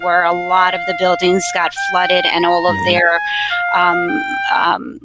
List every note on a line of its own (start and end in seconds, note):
0.00 1.74 F5
1.75 2.33 G5
2.35 2.93 A#5
2.93 3.50 G#5
3.50 4.08 F5
4.08 4.66 G5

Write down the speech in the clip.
where a lot of the buildings got flooded and all of mm-hmm. their um, um,